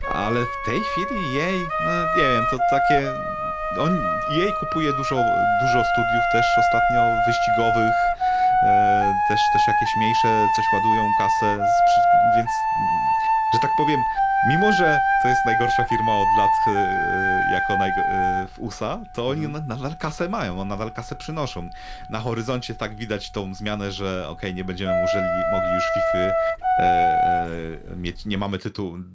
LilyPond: \new Staff \with { instrumentName = "flute" } { \time 4/4 \tempo 4 = 70 cis''2 dis''4 f''8 dis''8~ | dis''2 f''2~ | f''4. fis''4 gis''4 a''8~ | a''4. f''4 a''4.~ |
a''8 g''2 a''4 g''8~ | g''4. fis''2~ fis''8~ | fis''1~ | fis''4 e''2 fis''4 | }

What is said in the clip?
ale w tej chwili jej, no nie wiem, to takie, on, jej kupuje dużo, dużo studiów też ostatnio wyścigowych, e, też, też jakieś mniejsze coś ładują kasę, więc, że tak powiem, Mimo, że to jest najgorsza firma od lat yy, jako naj, yy, w USA, to oni mm. nadal kasę mają, nadal kasę przynoszą. Na horyzoncie tak widać tą zmianę, że ok, nie będziemy musieli, mogli już FIFA mieć, nie mamy tytułu